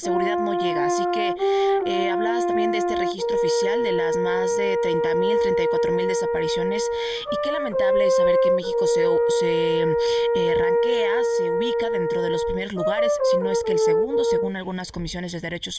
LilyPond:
\new Staff \with { instrumentName = "horn" } { \time 4/4 \tempo 4 = 132 f'2. g'4 | f'2. ais'4~ | ais'1~ | ais'1 |
d''4 c''2 ais'4~ | ais'1~ | ais'1 | dis''8 d''8 c''8 ais'8 a'4 ais'4 | }